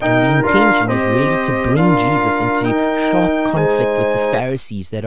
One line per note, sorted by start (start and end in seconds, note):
0.00 0.44 D#4
0.00 0.42 D#4
0.00 0.87 A#4
0.00 0.45 G5
0.42 0.87 D4
0.42 0.86 F4
0.42 0.87 F5
0.87 1.75 C4
0.87 1.77 G4
0.87 1.75 C5
0.87 1.76 D#5
1.75 2.64 D4
1.75 2.64 F4
1.75 3.52 A#4
1.75 2.64 F5
2.64 3.52 D#4
2.64 4.40 D#4
2.64 3.52 G5
3.53 4.40 G#3
3.53 4.40 C5
3.53 4.40 G#5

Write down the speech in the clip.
And the intention is really to bring Jesus into sharp conflict with the Pharisees that